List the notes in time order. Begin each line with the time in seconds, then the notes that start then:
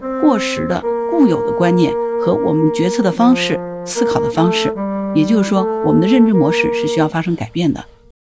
0.00 C4
0.81 A#3
3.15 F3
3.93 A#3
4.34 A3
4.74 G3
5.53 A3
6.31 A#3